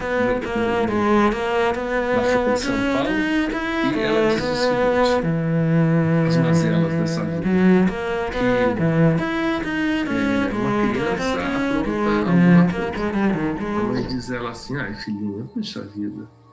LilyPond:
\new Staff \with { instrumentName = "cello" } { \time 4/4 \tempo 4 = 137 b4 ais4 gis4 ais4 | b2 cis'4 dis'4 | e'4 a4 b2 | e1~ |
e4 fis4 ais4 b4 | e4 e'4 dis'4 cis'4 | gis4 ais8 c'8 cis'4 gis4 | f4 ais8 gis8 g8 dis8 gis4 | }